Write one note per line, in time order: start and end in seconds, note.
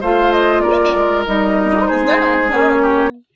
0.00 0.64 A3
0.00 1.26 F4
0.00 0.62 C5
0.00 0.32 F5
0.32 0.60 D#5
0.60 0.93 A#3
0.60 1.87 A#4
0.60 1.23 D5
0.93 1.25 G#3
1.26 1.89 G3
1.26 2.50 D#4
1.26 1.87 D#5
1.87 2.52 G#3
1.87 2.82 G#4
1.87 2.49 C5
2.50 3.10 A#3
2.50 3.10 C#4
2.50 3.10 C#5
2.82 3.10 G4